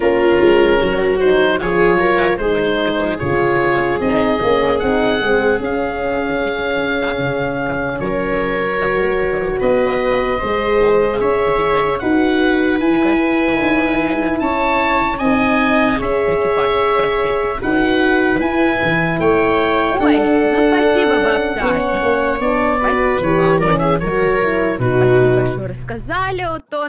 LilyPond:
<<
  \new Staff \with { instrumentName = "oboe" } { \time 4/4 \tempo 4 = 75 ais'4. c''8 cis''4 c''4 | cis''4 dis''4 fis''4 f''4~ | f''2 cis''2 | dis''2 e''4 fis''4 |
gis''2 a''4 gis''4 | e''2 fis''4 gis''4 | g''4 fis''2. | d''4 cis''8 d''16 e''16 cis''4 b'4 | }
  \new Staff \with { instrumentName = "viola" } { \time 4/4 f'4 fis'4 gis'8 ais'8 gis'4~ | gis'1~ | gis'2 ais'2 | b'4 c''4 cis''4 b'4~ |
b'2 cis''4 dis''4 | cis''2 b'2 | cis''4 a'2 cis''4~ | cis''8 b'4 ais'16 gis'16 ais'4 fis'4 | }
  \new Staff \with { instrumentName = "horn" } { \time 4/4 cis'4. dis'8 f'4 dis'4 | f'4 dis'8 cis'8 dis'8 c'8 cis'4~ | cis'2. fis'4~ | fis'4 gis'2 fis'4 |
e'2. dis'4 | gis'2 fis'4 e'4~ | e'4 d'2 cis'4 | d'8 fis'8 g'8 cis'8 fis'8 e'8 dis'4 | }
  \new Staff \with { instrumentName = "tuba" } { \time 4/4 ais8 gis8 fis4 f8 fis8 gis4 | cis4 c'8 ais8 c'8 gis8 cis'4~ | cis'4 cis4 fis2 | b4 gis4 cis'4 dis'4 |
e'4 dis'4 cis'4 c'4 | cis'2 dis'4 e'8 e8 | a4 d'4. cis'8 b8 ais8 | b4 e4 fis4 b,4 | }
>>